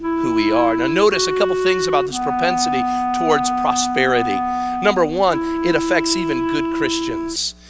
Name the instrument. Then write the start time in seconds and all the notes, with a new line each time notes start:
clarinet
0.00 E4
1.07 F#4
2.09 B3
5.28 E4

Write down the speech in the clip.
who we are. Now, notice a couple things about this propensity towards prosperity. Number one, it affects even good Christians.